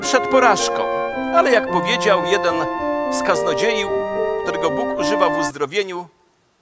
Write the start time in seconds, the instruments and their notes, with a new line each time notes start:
0.00 tuba C#4, trombone F4, horn G#4, trumpet F5
0.28 tuba C4
0.57 tuba A#3, horn C#5, trumpet G5
1.11 tuba C4, trombone E4, horn C5
1.66 tuba F3, trombone F4, trumpet A5
2.21 tuba F4
2.50 tuba E4
2.78 tuba D4, horn D5
3.04 tuba C4
3.31 tuba A#3, trombone G4, trumpet A#5
3.58 tuba A3
3.85 tuba G3, horn D#5
4.15 tuba A3
4.42 tuba A#3, horn D5
4.68 tuba C4
4.96 tuba D4, trombone F4, trumpet A5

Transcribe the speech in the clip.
przed porażką. Ale jak powiedział jeden z kaznodziei, którego Bóg używa w uzdrowieniu,